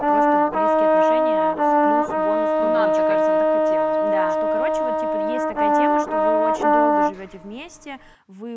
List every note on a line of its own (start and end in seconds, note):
0.00 0.52 D4
0.53 1.56 D#4
1.57 2.08 D4
2.09 5.55 D#4
5.55 6.07 D4
6.07 6.59 D#4
6.61 7.13 D4